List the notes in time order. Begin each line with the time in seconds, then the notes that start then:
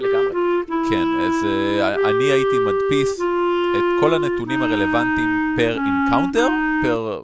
0.00 G4
0.32 F4
0.68 E4
1.93 G4
3.16 F4
4.45 D#4
5.72 C#4
6.32 D#4